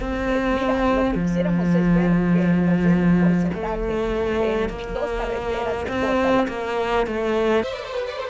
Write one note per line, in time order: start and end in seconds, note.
0.00 1.14 C4
1.14 3.50 F3
3.53 4.68 A3
4.68 5.86 A#3
5.88 6.47 C4
6.48 7.06 A#3
7.06 7.64 A3